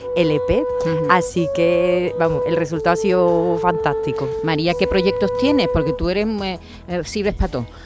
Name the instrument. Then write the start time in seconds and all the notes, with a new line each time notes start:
horn
0.00 B4
1.35 C#5
2.02 B4
2.72 A4
4.68 B4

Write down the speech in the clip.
el EP. Así que, vamos, el resultado ha sido fantástico. María, ¿qué proyectos tienes? Porque tú eres, eh, eh, sirves para todo.